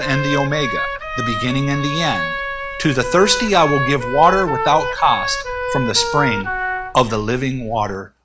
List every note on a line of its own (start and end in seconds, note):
0.00 0.49 C5
0.49 0.99 C#5
1.00 1.48 D#5
1.48 2.97 C#5
3.01 3.51 B4
3.51 3.99 C#5
3.99 4.46 B4
4.46 4.70 A4
4.70 4.95 B4
4.96 5.44 C#5
5.44 5.94 B4
5.94 6.44 A#4
6.44 6.93 F#4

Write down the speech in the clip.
and the Omega, the beginning and the end. To the thirsty I will give water without cost from the spring of the living water